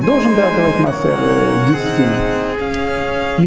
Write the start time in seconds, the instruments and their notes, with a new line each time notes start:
0.00 cello G#3, horn D#4, trumpet C5, violin G#5
0.86 cello A#3, horn C#4, trumpet C#5, violin F#5
1.72 cello C4, horn D#4, trumpet G#4
2.59 horn C#4, cello C#4, violin F5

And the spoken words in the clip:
должен отдавать Маасер, э, десятину. И